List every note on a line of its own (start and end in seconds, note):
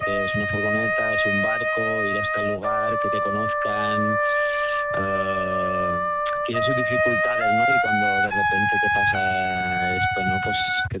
0.00 2.59 D#5
2.63 6.53 D5
6.53 7.40 D#5
7.40 7.83 F5
7.83 8.26 F#5
8.30 9.13 G#5
9.13 10.87 F#5